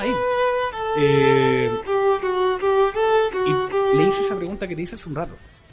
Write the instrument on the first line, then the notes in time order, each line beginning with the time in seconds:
violin
0.00 B4
0.72 A4
1.86 G4
2.22 F#4
2.60 G4
2.94 A4
3.33 F#4
3.70 G4